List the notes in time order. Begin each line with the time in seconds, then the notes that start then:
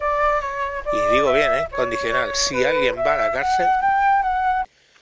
0.00 D5
0.41 C#5
0.85 D5
1.26 E5
1.71 C#5
2.52 B4
2.95 E5
3.39 F#5
3.81 G5
4.22 F#5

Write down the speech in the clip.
y digo bien, ¿eh? condicional, si alguien va a la cárcel